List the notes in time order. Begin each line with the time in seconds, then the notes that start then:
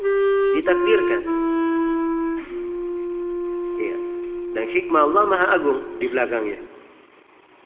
0.00 G4
0.62 F4
1.23 E4
2.43 F4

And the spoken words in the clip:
Ditakdirkan. Iya. Dan hikmah Allah maha agung di belakangnya.